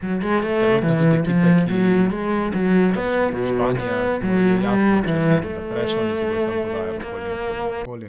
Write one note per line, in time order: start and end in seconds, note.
0.02 0.22 F#3
0.22 0.42 G#3
0.42 0.82 A3
0.82 1.24 E3
1.26 1.68 F3
1.69 2.10 F#3
2.10 2.52 G#3
2.54 2.94 F#3
2.94 3.33 B3
3.33 3.75 B2
3.78 4.20 B3
4.22 4.61 F#3
4.61 5.03 G3
5.06 5.42 E3
5.42 7.00 A3
7.02 7.85 A#3